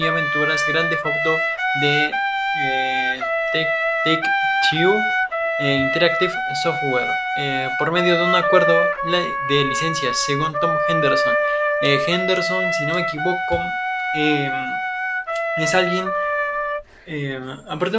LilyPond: \new Staff \with { instrumentName = "trumpet" } { \time 4/4 \tempo 4 = 114 d''2 e''4 fis''4 | g''2 e''2 | g''4 fis''4 e''2 | fis''2. e''4 |
d''4 cis''2. | d''2. e''4~ | e''4 fis''2.~ | fis''4 e''4. d''4. | }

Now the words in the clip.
y aventuras Grande Auto de eh, Take, Two eh, Interactive Software eh, por medio de un acuerdo de licencias, según Tom Henderson. Henderson, si no me equivoco, em, es alguien, aparte